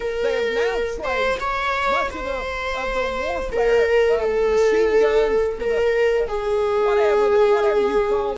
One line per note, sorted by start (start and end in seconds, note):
0.00 1.03 A#4
1.03 1.38 C5
1.40 2.09 C#5
2.11 3.50 C5
3.51 4.19 A#4
4.19 5.58 A4
5.60 6.28 A#4
6.28 8.37 G#4